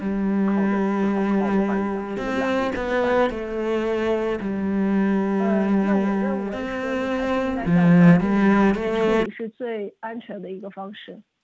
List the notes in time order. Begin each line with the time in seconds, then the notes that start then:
0.00 G3
2.17 C4
2.75 B3
3.30 A3
4.40 G3
6.52 C4
7.66 F3
8.20 G3
8.75 A3